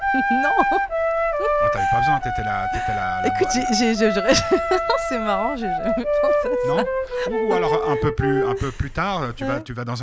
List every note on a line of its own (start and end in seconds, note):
0.00 0.87 G5
0.89 1.32 E5
1.32 1.75 D5
1.76 2.19 G5
2.20 3.93 F#5
3.94 5.57 E5
5.59 5.77 F#5
5.77 5.99 E5
6.03 6.43 D5
6.43 6.84 B4
6.84 7.06 C5
7.09 7.30 B4
7.30 8.17 A4
8.18 8.61 G4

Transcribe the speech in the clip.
Non. On t'avais pas besoin, tu étais la, t'étais la, la- Écoute, c'est marrant, j'ai jamais pensé à ça. Non ou, ou alors un peu plus, un peu plus tard, tu vas, tu vas dans